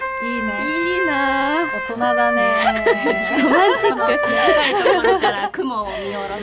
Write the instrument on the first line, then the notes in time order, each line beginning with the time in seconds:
trumpet
0.00 C5
1.99 D5
2.64 E5
3.96 D5